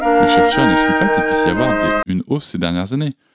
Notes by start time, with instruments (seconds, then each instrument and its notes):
0.00 bassoon A#3, clarinet D4, oboe A#4, flute F5
0.50 clarinet D#4, bassoon D#4, flute G5
1.05 bassoon D#3
1.51 bassoon G#3, oboe C5, flute D#5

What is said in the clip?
Le chercheur n'exclut pas qu'il puisse y avoir une hausse ces dernières années,